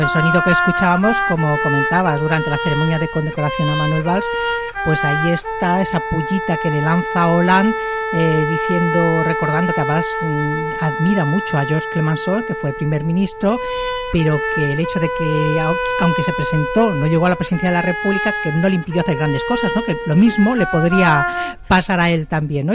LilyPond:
\new Staff \with { instrumentName = "oboe" } { \time 4/4 \tempo 4 = 89 f'4. g'8 a'4 ais'4~ | ais'4 c''4 ais'4 g'4 | a'1~ | a'1~ |
a'1 | b'4 a'4 b'2~ | b'2 gis'2 | ais'2 gis'8 fis'8 f'4 | }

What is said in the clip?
El sonido que escuchábamos, como comentabas, durante la ceremonia de condecoración a Manuel Valls, pues ahí está esa pullita que le lanza Hollande eh, diciendo, recordando que Valls mm, admira mucho a Georges Clemenceau, que fue primer ministro, pero que el hecho de que, aunque se presentó, no llegó a la presidencia de la República, que no le impidió hacer grandes cosas, ¿no? Que lo mismo le podría pasar a él también, ¿no?